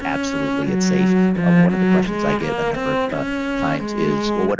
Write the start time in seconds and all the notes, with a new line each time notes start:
0.00 C#4
0.66 F#3
1.37 F3
1.70 F#3
2.05 G#3
2.40 A#3
2.74 C4
3.12 C#4
3.79 G#3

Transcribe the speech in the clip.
Absolutely, it's safe. Uh, one of the questions I get a number of uh, times is, well, what